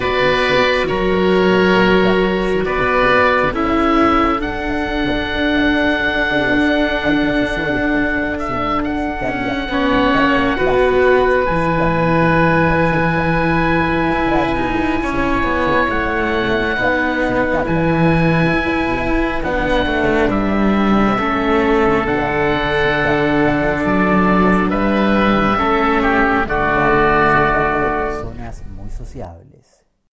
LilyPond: <<
  \new Staff \with { instrumentName = "oboe" } { \time 4/4 \tempo 4 = 68 d''4 cis''2 d''4 | e''4 fis''2.~ | fis''4. e''8 fis''2~ | fis''4 gis''2.~ |
gis''2 fis''2 | gis''2 fis''4 e''4~ | e''4 fis''2 d''4 | e''2 d''2 | }
  \new Staff \with { instrumentName = "oboe" } { \time 4/4 b'4 ais'2 b'4 | a'1~ | a'2. cis''4 | b'1~ |
b'4 cis''2 b'4~ | b'1 | a'1 | b'4 a'8 g'8 fis'2 | }
  \new Staff \with { instrumentName = "viola" } { \time 4/4 fis'1 | e'4 d'2.~ | d'2. cis'4 | fis'4 e'2.~ |
e'2. dis'4 | e'2 d'2 | cis'4 d'2.~ | d'4 cis'4 a2 | }
  \new Staff \with { instrumentName = "cello" } { \time 4/4 b4 fis2 b4 | cis'4 d'2.~ | d'2~ d'8 cis'8 b8 ais8 | b4 e2. |
e'8 dis'8 cis'8 b8 a4 b4 | e4 e'4 b8 a8 g4 | a4 d2 fis4 | g4 a4 d2 | }
>>